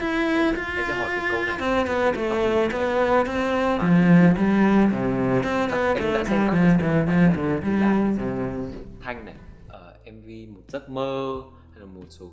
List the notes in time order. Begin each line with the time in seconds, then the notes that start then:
0.00 E4
0.55 F4
1.59 C4
1.86 B3
2.15 A3
2.71 B3
3.26 C4
3.81 F3
4.36 G3
4.91 C3
5.43 C4
5.69 B3
5.98 A3
6.27 G3
6.52 F3
6.81 E3
7.07 F3
7.34 D3
7.62 G3
8.17 C3